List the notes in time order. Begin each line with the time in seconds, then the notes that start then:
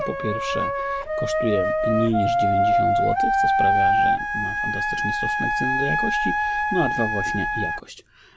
0.00 C#5
1.05 D#5
2.12 F5
3.15 G5
4.16 G#5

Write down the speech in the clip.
Po pierwsze, kosztuje mniej niż 90 zł, co sprawia, że ma fantastyczny stosunek ceny do jakości. No a dwa, właśnie jakość,